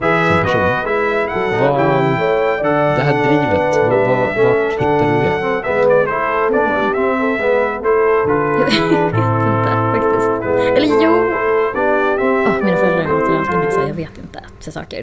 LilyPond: <<
  \new Staff \with { instrumentName = "trumpet" } { \time 4/4 \tempo 4 = 138 e''4 dis''4 e''4 fis''4 | g''2 fis''2~ | fis''4 e''2 fis''4~ | fis''4 e''8 d''8 c''4 d''4 |
e''2 c''4 b'4~ | b'4 a'2. | b'4 c''2 d''4 | e''4 d''4 c''2 | }
  \new Staff \with { instrumentName = "horn" } { \time 4/4 b'2. a'4 | g'4 cis''4 d''4 a'4 | b'2 a'2~ | a'4 b'4 a'4. g'8~ |
g'8 a'8 b'4 a'2 | gis'4 e'2.~ | e'2 a'4 g'4~ | g'4. f'8 e'4 a'4 | }
  \new Staff \with { instrumentName = "trombone" } { \time 4/4 gis'4 fis'4 e'4. dis'8 | e'2 a'4 d'4~ | d'2 cis'4 d'4~ | d'8 c'8 b4 e'4 d'4 |
c'4 b4 e'4 f'4 | e'8 d'8 c'2. | b4 a4 e'4 d'4 | c'4 b4 c'4 f'4 | }
  \new Staff \with { instrumentName = "tuba" } { \time 4/4 e4 b4 gis4 fis4 | e4 a4 d4 d'8 cis'8 | b8 a8 g4 a4 d4 | fis4 gis4 a4 b4 |
c'4 gis4 a4 d4 | e4 a,2 a4 | gis4 a2 b4 | c'4 g4 a8 g8 f8 g8 | }
>>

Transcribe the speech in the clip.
som person. Vad, det här drivet, vad, vad, vart hittar du det? Åh. Oh. Jag, vet inte faktiskt. Eller jo. Oh, mina föräldrar hatar alltid när jag säger jag vet inte till saker.